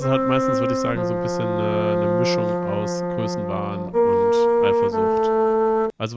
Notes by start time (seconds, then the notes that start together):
0.00 C4
0.94 F3
3.93 A#3
4.90 A3